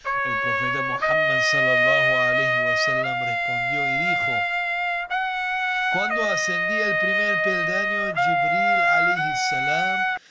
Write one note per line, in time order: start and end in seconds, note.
0.04 1.00 C#5
1.00 3.03 D#5
3.03 5.07 F5
5.10 6.10 F#5
6.10 8.13 D#5
8.15 9.16 F5
9.16 10.17 F#5